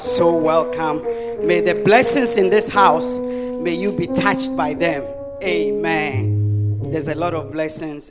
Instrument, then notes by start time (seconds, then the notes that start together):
tuba
0.03 B3
1.03 A#3
1.36 G#3
2.02 A#3
2.74 B3
4.07 C4
4.78 C#4
5.44 G#3
6.12 G#2
6.81 C#3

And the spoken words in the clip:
so welcome. May the blessings in this house, may you be touched by them. Amen. There's a lot of blessings